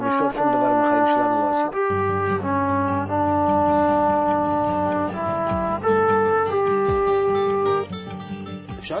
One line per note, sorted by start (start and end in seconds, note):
0.00 0.34 C#4
0.35 1.71 D4
1.72 2.40 G4
2.41 3.08 C#4
3.08 5.12 D4
5.13 5.81 E4
5.82 6.50 A4
6.50 7.84 G4